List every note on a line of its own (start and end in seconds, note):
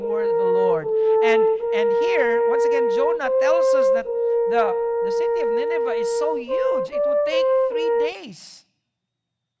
0.00 0.81 A#4
0.82 1.59 A4
1.59 3.21 A#4
3.22 4.03 C5
4.05 6.47 A#4
6.47 6.88 C5
6.91 7.30 D5
7.30 7.71 C5
7.71 8.11 A#4